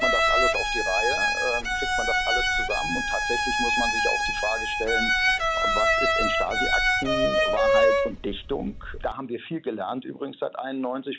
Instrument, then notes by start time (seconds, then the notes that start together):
violin
0.00 E5
0.54 G#5
1.64 F#5
2.69 G#5
4.87 F#5
5.39 E5
6.50 F#5
7.05 D#5
7.56 C#5